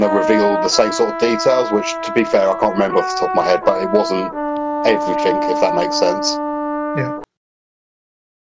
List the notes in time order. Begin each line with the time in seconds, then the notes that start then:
0.01 D#4
0.71 E4
2.90 F#4
3.62 E4
4.32 D4